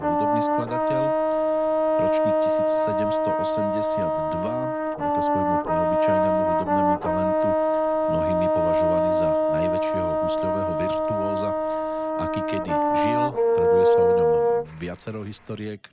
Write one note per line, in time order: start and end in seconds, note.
0.00 0.67 D4
0.68 4.98 D#4
4.98 5.65 D4
5.67 6.65 D#4
6.65 6.99 D4
7.05 12.67 D#4
12.67 13.32 D4
13.32 14.65 A#3